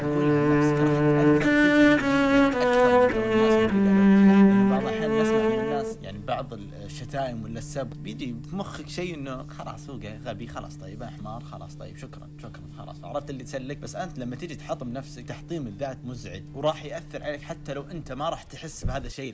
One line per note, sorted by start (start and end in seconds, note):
0.00 1.42 D3
1.43 2.00 D4
2.00 2.52 C#4
2.52 3.09 B3
3.12 3.68 A3
3.70 4.79 G3
4.79 5.91 A3
5.91 18.08 D3